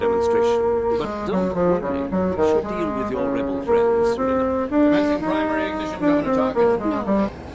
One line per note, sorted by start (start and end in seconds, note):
0.00 1.02 A#3
1.02 1.29 G#3
1.31 1.54 F#3
1.54 1.80 F3
1.81 2.07 C#3
2.11 2.35 F#3
2.35 2.62 D#3
2.62 3.12 G#3
3.12 3.64 C#3
3.66 4.16 A#3
4.16 4.68 C4
4.70 5.20 D4
5.20 5.98 D#4
6.00 6.24 D4
6.24 6.50 C4
6.54 6.78 A#3
6.78 7.04 G#3
7.05 7.29 G3